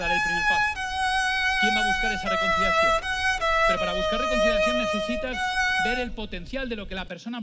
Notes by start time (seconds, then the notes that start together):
0.00 G#5
0.75 F#5
2.25 E5
3.02 F#5
3.40 E5
3.76 D#5
5.32 F#5